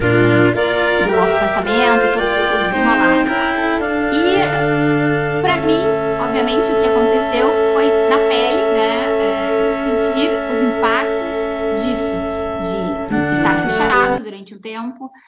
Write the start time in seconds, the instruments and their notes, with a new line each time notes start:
0.00 tuba A#2, cello D4, violin F4, clarinet A#4
0.53 tuba A#3, cello F4, violin A#4, clarinet D5
1.08 tuba A3, cello G4, clarinet E5
1.36 tuba G3
1.62 tuba A3, cello F4, violin C5, clarinet F5
2.17 tuba A#3, violin D5, clarinet G5
2.71 tuba C4, cello D#4, violin C5
3.26 tuba C#4, cello E4, violin A#4
3.55 violin A4
3.79 tuba D4, cello D4, clarinet F5
4.35 tuba D3
5.45 tuba A3, cello C#4, clarinet E5
13.08 tuba D3, cello D4, clarinet F#5
13.36 tuba E3
13.64 tuba F#3, cello A3
13.91 tuba G3, cello B3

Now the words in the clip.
do, do afastamento e todo o desenrolar e tal. E, para mim, obviamente, o que aconteceu foi na pele, né, é, sentir os impactos disso, de estar fechado durante um tempo,